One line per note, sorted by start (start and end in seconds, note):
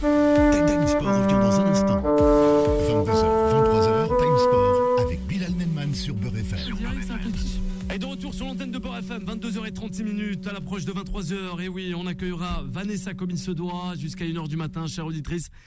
0.01 1.03 D4
1.04 2.02 G3
2.02 3.03 D3
3.06 4.07 A3
4.07 5.09 B3
5.09 15.26 F#3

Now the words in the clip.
Time Time Sport revient dans un instant. 22h, 23h, Time Sport avec Bilal Nenman sur Beurre FM. Et de retour sur l'antenne de Beurre FM, 22h36 minutes à l'approche de 23h. Et oui, on accueillera Vanessa comme il se doit jusqu'à 1h du matin, chère auditrice